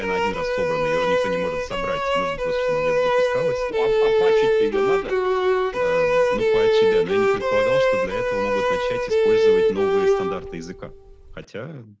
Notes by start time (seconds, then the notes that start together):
0.00 A#4
0.33 B4
1.70 C#5
2.37 B4
3.71 A4
4.71 G4
5.09 F#4
5.73 B4
6.38 A4
7.08 G4
7.40 C5
8.10 B4
9.08 A4
9.75 G4